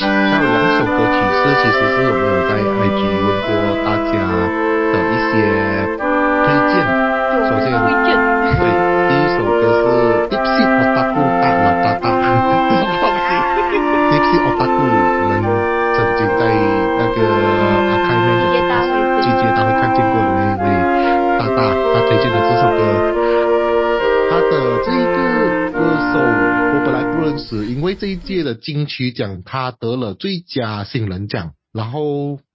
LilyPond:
<<
  \new Staff \with { instrumentName = "flute" } { \time 4/4 \tempo 4 = 70 g''4 fis''4 e''4 d''4 | e''4 c''2 d''4 | e''4 f''2 d''4 | e''4 f''4 g''4 a''4 |
ais''4 a''4 g''2 | a''2 g''2 | f''4 e''4 f''8 dis''8 d''4 | c''2 ais'2 | }
  \new Staff \with { instrumentName = "oboe" } { \time 4/4 b'8 c''8 d''4. c''8 b'4~ | b'4 a'2 g'4~ | g'4 f'4 a'4 ais'8 a'8 | g'4 a'4 c''2 |
d''4 a'4 d''4 c''4~ | c''1 | gis'8 ais'8 c''2 ais'4~ | ais'4 a'4 f'2 | }
  \new Staff \with { instrumentName = "clarinet" } { \time 4/4 d'4. g'2~ g'8 | e'2. d'4 | c'2 f'2 | c'2 f'8 e'8 f'4~ |
f'2. e'4 | f'2. e'4 | f'4 g'4 f'2 | g'4 f'8 dis'8 d'2 | }
  \new Staff \with { instrumentName = "bassoon" } { \time 4/4 g8 a8 b4 c'4 g4 | gis4 a2 b4 | c'4 a4 f4 ais4 | c'4 f4 c'4 f'4 |
d'4 c'4 ais2 | a8 g8 f4 c'2 | cis'4 c'8 ais8 a4 ais4 | dis4 f4 ais,2 | }
>>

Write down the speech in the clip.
还有两首歌曲是其实是我们有在 IG 问过大家 的一些推荐，有人推荐对。第一首歌是 Deep Sea Otaku 大老大大 什么东西？Deep Sea Otaku，我们曾经在 那个啊开门的季节大会季节大会看见过的那一位大大，他推荐的这首歌，他的这一个歌手我本来不认识，因为这一届的金曲奖他得了最佳新人奖，然后